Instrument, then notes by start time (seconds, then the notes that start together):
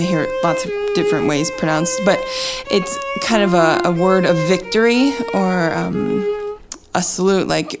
violin
0.00 C5
0.66 G#4
1.32 C5
2.65 C#5
3.30 F4
3.95 C5
4.62 A#4
5.91 G#4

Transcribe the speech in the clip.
hear lots of different ways pronounced, but it's kind of a, a word of victory or um, a salute, like